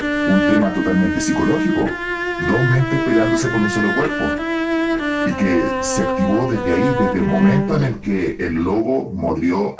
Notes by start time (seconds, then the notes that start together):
0.00 D4
0.62 D#4
1.88 F4
2.79 E4
3.42 F4
4.07 D4
4.38 E4
4.99 D4
5.30 C4
6.54 B3
7.17 G3